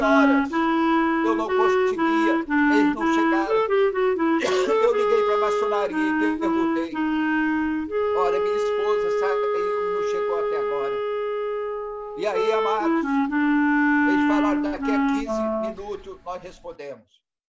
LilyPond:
\new Staff \with { instrumentName = "clarinet" } { \time 4/4 \tempo 4 = 122 cis'4 e'2 fis'4 | e'4 d'4 e'4 a'8 g'8 | fis'8 e'8 fis'8 a'8 gis'2 | dis'4 e'4 dis'2 |
gis'1~ | gis'1~ | gis'4 a'4 e'8 cis'8 d'4~ | d'2 cis'4 a4 | }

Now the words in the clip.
horas, eu não conseguia, eles não chegaram. Eu liguei para a maçonaria e perguntei: Olha, minha esposa saiu, não chegou até agora. E aí, amados, eles falaram: daqui a 15 minutos nós respondemos.